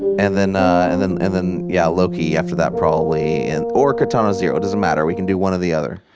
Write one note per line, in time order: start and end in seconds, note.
0.00 0.54 G3
0.56 1.08 C4
1.08 2.68 F3
2.72 5.37 A#3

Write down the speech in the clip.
and then uh, and then and then yeah, Loki after that probably, and or Katana Zero. It doesn't matter. We can do one or the other.